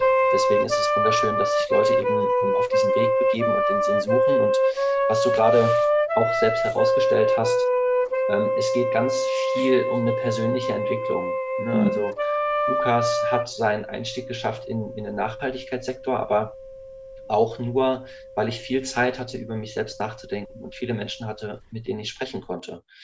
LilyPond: \new Staff \with { instrumentName = "saxophone" } { \time 4/4 \tempo 4 = 89 c''4 d''4. c''8 b'4 | c''4 d''4 c''4 cis''4 | d''4 e''4 c''4 b'4 | c''1~ |
c''2 d''2 | c''1~ | c''1~ | c''1 | }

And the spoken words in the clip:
deswegen ist es wunderschön, dass sich Leute eben ähm, auf diesen Weg begeben und den Sinn suchen. Und was du gerade auch selbst herausgestellt hast, ähm, es geht ganz viel um eine persönliche Entwicklung. Ne? Mhm. Also Lukas hat seinen Einstieg geschafft in, in den Nachhaltigkeitssektor, aber auch nur, weil ich viel Zeit hatte, über mich selbst nachzudenken und viele Menschen hatte, mit denen ich sprechen konnte.